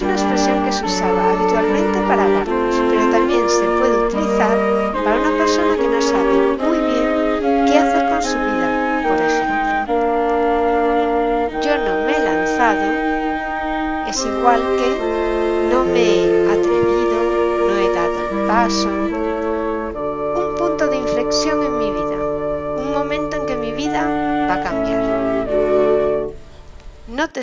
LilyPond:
<<
  \new Staff \with { instrumentName = "flute" } { \time 4/4 \tempo 4 = 73 g'4 a'4 ais'4 c''4 | d''4 dis''4 c''4 cis''4 | dis''4 f''4 gis''4 g''4 | f''2 g''2~ |
g''4~ g''16 dis''2~ dis''8.~ | dis''16 d''2. cis''8.~ | cis''16 d''2.~ d''8.~ | d''4 fis''4 e''4 d''4 | }
  \new Staff \with { instrumentName = "viola" } { \time 4/4 d'4 a'4. g'8 f'4~ | f'4 ais'4 gis'4. g'8 | gis'2. ais'4~ | ais'1~ |
ais'4~ ais'16 c''2 a'8.~ | a'16 ais'2. a'8.~ | a'1~ | a'2~ a'8 g'8 fis'4 | }
  \new Staff \with { instrumentName = "viola" } { \time 4/4 ais4 d'2 c'4 | ais2 dis'4 cis'4 | dis'4 cis'4 dis'2 | d'2 dis'2~ |
dis'4~ dis'16 g'4 f'4.~ f'16~ | f'2~ f'16 e'4.~ e'16~ | e'16 fis'2.~ fis'8.~ | fis'4 d'4 cis'4 a4 | }
  \new Staff \with { instrumentName = "bassoon" } { \time 4/4 g4 fis4 g4 a4 | ais4 g4 gis4 ais4 | c'4 cis'4 c'4 ais8 gis8 | ais2 dis2~ |
dis16 dis'4 c'4 a4 f8.~ | f16 ais2 g4 a8.~ | a16 d2.~ d8.~ | d2 a,4 d4 | }
>>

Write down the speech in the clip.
una expresión que se usaba habitualmente para barcos, pero también se puede utilizar para una persona que no sabe muy bien qué hacer con su vida, por ejemplo. Yo no me he lanzado es igual que no me he atrevido, no he dado el paso. Un punto de inflexión en mi vida, un momento en que mi vida va a cambiar. No te